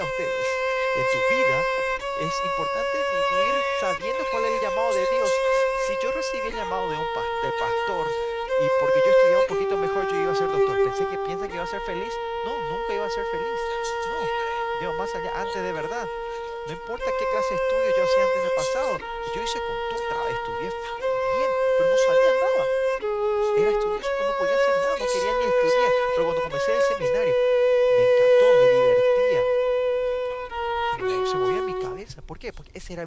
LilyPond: \new Staff \with { instrumentName = "violin" } { \time 4/4 \tempo 4 = 60 c''2 cis''2 | c''2~ c''8 ais'4.~ | ais'8 c''4 g'2 ais'8~ | ais'1~ |
ais'4 c''2 ais'4~ | ais'4 c''2 gis'4 | cis''4 b'4. cis''8 b'4~ | b'2~ b'8 ais'8 fis'4 | }